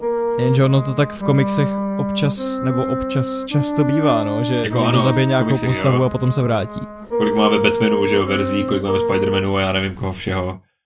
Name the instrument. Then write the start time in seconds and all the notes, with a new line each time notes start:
bassoon
0.00 A#3
0.59 G#3
1.18 G3
2.36 C4
3.49 D4
4.68 D#4
5.88 G#3
7.10 A#3
8.24 C4
8.86 A#3